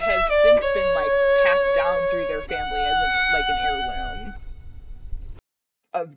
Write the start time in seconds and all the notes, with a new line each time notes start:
0.00 E5
0.29 D5
0.61 C#5
2.48 F#5